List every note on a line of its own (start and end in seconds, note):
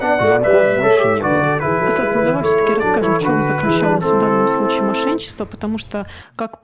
0.00 0.21 B3
0.00 0.19 D4
0.00 0.79 D5
0.00 0.40 F#5
0.19 0.41 A3
0.19 0.39 F#4
0.42 0.83 G3
0.42 0.82 B4
0.42 1.22 E5
0.79 1.22 A3
0.79 0.97 A4
0.79 1.19 C#5
0.97 1.17 G4
1.22 1.62 D3
1.22 1.60 F#4
1.22 1.42 B4
1.22 1.59 D5
1.44 1.62 A4
1.59 1.79 E3
1.59 2.80 E4
1.59 1.80 G#4
1.59 2.39 B4
1.79 1.99 F#3
1.79 2.00 A4
2.00 2.20 G#3
2.00 2.40 B4
2.20 2.40 E3
2.41 2.60 A3
2.41 3.61 A4
2.41 2.79 C#5
2.60 2.80 G#3
2.79 3.01 F#3
2.79 3.01 D4
2.79 2.99 D5
3.01 3.20 E3
3.01 3.21 E4
3.01 3.22 C#5
3.20 3.60 D3
3.20 3.62 F#4
3.20 4.00 B4
3.61 4.02 E3
3.61 3.81 E4
3.61 4.01 G#4
3.81 4.01 D4
4.00 5.22 A3
4.00 5.21 C4
4.00 5.21 E4
4.00 5.20 A4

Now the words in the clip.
Звонков больше не было. Стас, ну давай все-таки расскажем, в чем заключалось в данном случае мошенничество, потому что, как